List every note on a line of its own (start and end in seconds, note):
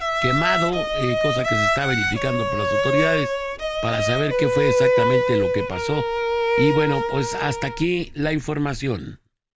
0.00 0.71 E5
0.72 1.44 D#5
1.44 1.79 E5
1.80 2.15 F#5
2.15 3.58 C#5
3.59 4.30 D#5
4.30 5.70 B4
5.70 7.84 A#4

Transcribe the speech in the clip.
quemado, eh, cosa que se está verificando por las autoridades para saber qué fue exactamente lo que pasó. Y bueno, pues hasta aquí la información.